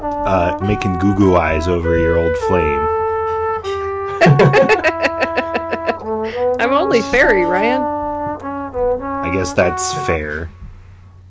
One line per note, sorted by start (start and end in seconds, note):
0.00 0.60 D4
0.60 1.19 F#4
1.19 1.79 E4
1.83 2.40 B4
2.40 3.60 A4
3.62 4.22 G4
4.22 4.80 F#4
4.80 6.00 E4
6.01 6.31 A3
6.31 6.59 B3
6.59 7.19 C#4
7.19 8.39 D4
8.41 8.71 C#4
8.71 8.98 B3
8.98 9.58 C#4
9.60 10.20 F#4